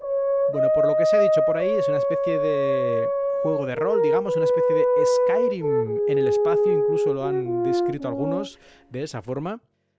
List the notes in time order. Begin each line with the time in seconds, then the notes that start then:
0.00 C#5
0.53 D#5
1.58 C#5
3.74 A#4
4.24 B4
5.60 A4
5.86 G#4
7.20 F#4
7.44 F4
7.97 C#4